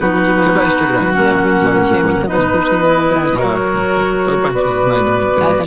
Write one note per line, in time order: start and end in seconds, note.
0.00 1.12 B3
0.00 1.12 D#4
0.00 2.26 F#4
0.00 1.12 B4
1.12 2.28 A#3
1.12 2.26 C#4
1.12 2.25 F#5
2.25 3.41 B3
2.25 2.83 D#4
2.25 3.38 B4
2.25 3.38 D#5
2.85 3.37 E4
3.37 4.52 F#3
3.37 5.64 F#4
3.37 4.51 A#4
3.37 4.51 C#5
4.52 5.65 B3
4.52 5.65 B4
4.52 5.65 D5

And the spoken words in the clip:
Jak będziemy Chyba jeszcze grają, I jak tak, będziemy się emitować, polecam. to już nie będą grać. Ach, niestety. To państwo znajdą w internecie. Ale tam